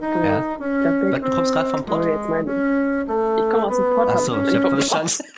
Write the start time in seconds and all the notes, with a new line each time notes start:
0.00 D#4
0.59 C#4
1.20 C4
1.86 G#3
2.44 C#4
3.07 A3
3.67 B3
4.30 C#4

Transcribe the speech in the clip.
Ich komme ja, Ja. aus Gladbeck. Du kommst gerade vom Pott? jetzt mein, ich komme aus dem Pott. Ach so, ich hab vom verstanden.